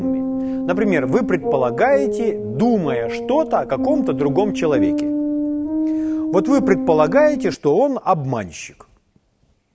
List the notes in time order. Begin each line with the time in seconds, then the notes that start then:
0.00 C4
1.43 A#3
1.90 G#3
2.83 A#3
3.76 C4
4.72 D4
5.64 D#4
6.59 C4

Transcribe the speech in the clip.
уме. Например, вы предполагаете, думая что-то о каком-то другом человеке. Вот вы предполагаете, что он обманщик.